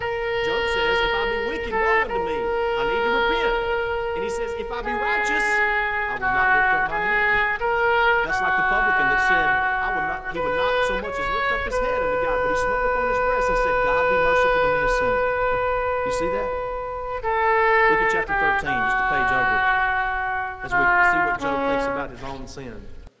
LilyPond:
\new Staff \with { instrumentName = "oboe" } { \time 4/4 \tempo 4 = 87 ais'2~ ais'8 a'8 ais'4~ | ais'2. gis'4~ | gis'4 fis'4 gis'4 ais'4 | fis'2. b'4 |
cis''4 b'2.~ | b'1~ | b'4 a'4. g'8 fis'4~ | fis'2 f'4 cis'4 | }